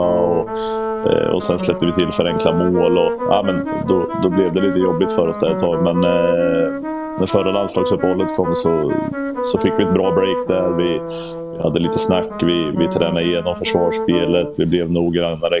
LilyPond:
\new Staff \with { instrumentName = "bassoon" } { \time 4/4 \tempo 4 = 132 a,4 a2 gis8 fis8 | gis4 a4 ais4 b8 cis'8 | dis'8 b8 e'8 dis'8 cis'8 b8 a8 gis8 | fis8 e8 b4 cis'4 dis'4 |
e'4 b8 cis'8 dis'8 b8 e'8 dis'8 | cis'8 b8 a4 b4 e4~ | e2 a4 gis4 | fis4 gis4 a4 d4 | }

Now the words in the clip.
Och, eh, och sen släppte vi till för enkla mål och ja, men då, då blev det lite jobbigt för oss där ett tag. Men eh, när förra landslagsuppehållet kom så så fick vi ett bra break där. Vi, vi hade lite snack, vi, vi tränade igenom försvarsspelet, vi blev noggrannare